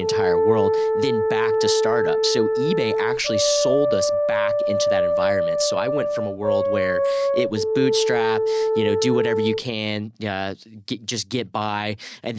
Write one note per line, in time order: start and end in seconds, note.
0.00 3.21 A4
3.24 6.41 D5
6.41 7.49 C#5
7.53 9.63 A4